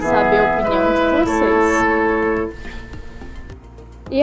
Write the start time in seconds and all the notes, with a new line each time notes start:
0.00 E3 B3 G#4 E5
0.62 G#3 E4 B4
1.26 A3 A4 C#5